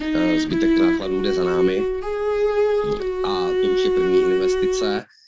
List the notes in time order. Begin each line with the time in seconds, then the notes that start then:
0.00 D#4
0.50 E4
1.02 F#4
2.02 G#4
3.00 F#4